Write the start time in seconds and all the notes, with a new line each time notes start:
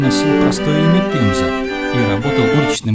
0.00 G3 B3 D4 G4
0.27 F#3 A3
0.54 G3 B3 G4 D5
1.09 C4 E5
1.63 B3 D4 G5
2.21 A3 C4 A4 F5
2.50 D4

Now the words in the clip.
носил простое имя Пемза и работал уличным